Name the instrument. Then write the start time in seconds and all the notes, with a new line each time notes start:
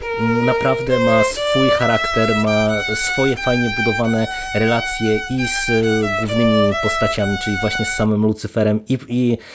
violin
0.01 A#4
0.88 C5
1.36 D5
1.79 E5
2.46 G5
2.68 F#5
3.36 G5
4.04 F#5
5.37 G5
5.82 F#5
6.02 E5
6.28 D5
6.71 E5
7.18 F#5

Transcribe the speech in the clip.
naprawdę ma swój charakter, ma swoje fajnie budowane relacje i z głównymi postaciami, czyli właśnie z samym Lucyferem i, i